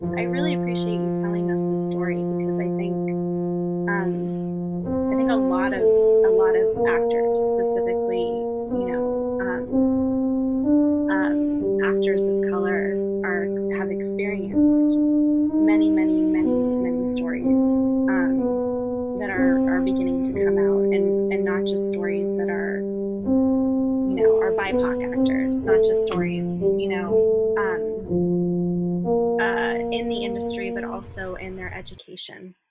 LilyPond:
\new Staff \with { instrumentName = "tuba" } { \time 4/4 \tempo 4 = 62 f1~ | f4 c'4 a4 ais4~ | ais4 b4 c'4 d'4 | g2. d'4 |
dis'4 b4 c'4 b4 | c'4 g2. | c'4 a8 b8 c'8 a8 f8 g8 | a4 f4 ais2 | }